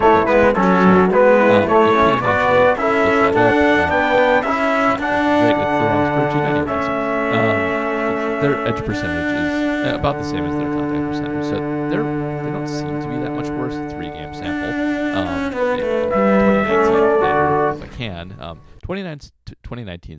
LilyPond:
<<
  \new Staff \with { instrumentName = "trumpet" } { \time 4/4 \tempo 4 = 108 cis''8 b'8 a'4 b'4 cis''4 | d''4 e''4 fis''4 g''4 | e''4 fis''2. | e''1 |
fis''1~ | fis''1~ | fis''1~ | fis''4 e''4. d''4. | }
  \new Staff \with { instrumentName = "horn" } { \time 4/4 e'4 fis'4. e'4. | b'4 a'2 b'4 | a'1~ | a'1~ |
a'1~ | a'1~ | a'1 | b'2 a'2 | }
  \new Staff \with { instrumentName = "trombone" } { \time 4/4 a8 b8 cis'4 b4 a8 cis'8 | fis'4 e'4 d'2 | e'4 d'2. | cis'1 |
d'1~ | d'1~ | d'1~ | d'2 cis'4 fis'4 | }
  \new Staff \with { instrumentName = "cello" } { \time 4/4 a8 gis8 fis4 gis4 a4 | b4 cis'4 d'4 b4 | cis'4 d'4 d2 | a1 |
d'2 d2~ | d1~ | d2 d'4. cis'8 | b8 a8 g4 a4 d4 | }
>>